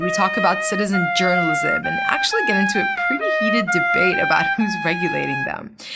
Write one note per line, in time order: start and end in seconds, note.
0.00 0.90 D#5
0.92 1.83 F5
1.83 2.28 G5
2.30 2.74 G#5
2.74 2.96 G5
2.96 3.19 F5
3.20 3.66 D#5
3.66 4.12 F5
4.12 4.57 G5
4.58 5.50 G#5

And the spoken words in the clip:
we talk about citizen journalism and actually get into a pretty heated debate about who's regulating them.